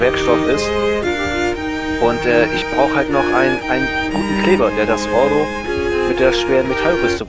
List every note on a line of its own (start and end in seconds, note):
0.00 0.52 D#3
0.00 0.52 D#4
0.00 0.51 G4
0.00 1.03 D#5
0.52 1.03 G#3
0.52 1.02 G#4
0.52 1.04 C5
1.02 1.54 D4
1.02 1.15 F4
1.02 4.62 A#4
1.02 1.54 F5
1.18 1.30 G4
1.32 1.57 F4
1.54 2.04 D#4
1.54 3.07 D#4
1.54 3.08 G5
2.04 2.55 D#3
2.59 3.07 D#4
3.07 3.58 D4
3.07 3.58 F4
3.07 3.61 G#5
3.60 4.11 D#4
3.60 5.63 D#4
3.60 4.10 G5
4.10 4.62 G3
4.10 4.61 A#5
4.62 5.64 G#3
4.62 5.64 C5
4.62 6.68 G#5
5.63 5.92 C#4
5.63 6.66 F4
5.63 6.15 G#4
5.92 6.14 C4
6.14 6.65 A#3
6.14 7.17 A#4
6.67 6.93 D#4
6.67 6.93 G4
6.67 7.18 G5
6.93 7.18 C#4
6.93 7.18 F4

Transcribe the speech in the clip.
Werkstoff ist. Und äh, ich brauche halt noch ein, einen guten Kleber, der das Ordo mit der schweren Metallrüstung